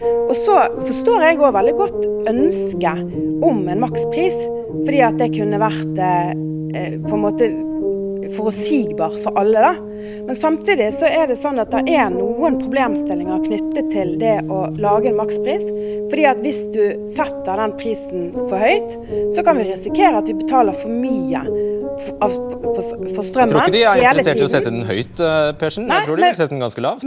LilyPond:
\new Staff \with { instrumentName = "tuba" } { \time 4/4 \tempo 4 = 77 ais4 c'4 ais8 gis8 g8 f8 | dis4 ais4 dis2~ | dis4 dis'4 g4 gis4~ | gis2 cis'4 c'8 ais8 |
c'8 d'8 dis'4 dis4 gis4~ | gis2 cis'4. b8 | ais8 gis8 fis8 dis'4 cis'8 c'8 gis8 | cis'8 b8 ais8 fis8 cis'4 fis4 | }